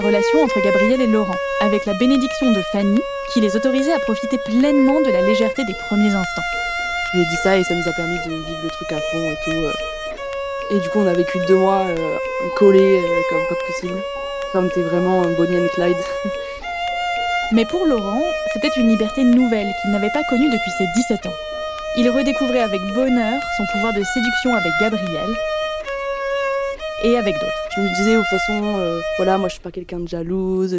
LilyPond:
\new Staff \with { instrumentName = "violin" } { \time 4/4 \tempo 4 = 65 ais'8 c''8 cis''4 dis''4 cis''4~ | cis''4 c''4 f''2~ | f''4 dis''2 cis''4~ | cis''4 c''2 cis''4~ |
cis''2 f''4 dis''4~ | dis''4 f''2 dis''4~ | dis''4 f''4 fis''8 f''8 dis''4 | cis''4 dis''4 f''4 dis''4 | }